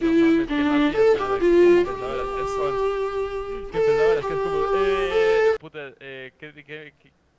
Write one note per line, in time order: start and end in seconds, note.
0.01 0.47 E4
0.48 0.94 D4
0.94 1.17 A4
1.18 1.40 G4
1.40 1.84 F4
1.84 3.70 G4
3.73 4.20 A4
4.22 5.10 G4
5.10 5.57 A4